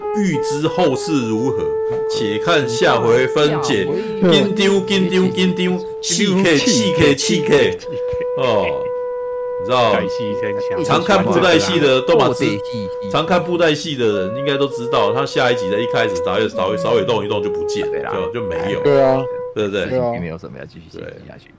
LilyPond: \new Staff \with { instrumentName = "horn" } { \time 4/4 \tempo 4 = 98 gis'8 a'8 b'8 gis'8 a'2~ | a'1~ | a'2~ a'8. b'4 a'16~ | a'8. b'2.~ b'16~ |
b'1~ | b'2. cis''4 | ais'4 b'2 cis''4 | gis'4. ais'8 b'2 | }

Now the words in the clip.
预知后事如何，且看下回分解。金丢金丢金丢，气 K 气 K 气 K 哦，你知道？常看布袋戏的都嘛知，常看布袋戏的人应该都知道，他下一集的一开始，稍微稍微稍微动一动就不见，就就没有。对啊，对不对？并没有什么要继续写下去。